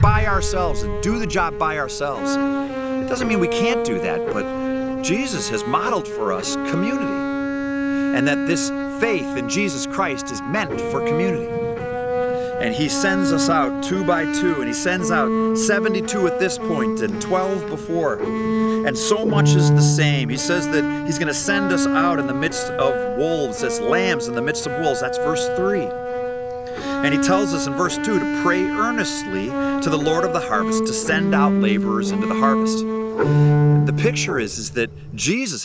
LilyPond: \new Staff \with { instrumentName = "double bass" } { \time 4/4 \tempo 4 = 56 gis2 cis'8 c'8 ais4 | c'4 gis4 cis'2~ | cis'2 ais4 b4 | cis'4 d'4 a4 b8 a8 |
gis4 a4 d4 d'4 | cis'4 b4 ais4 b4~ | b4 cis'4 d'4. cis'8 | b8 a8 g4 a4 d4 | }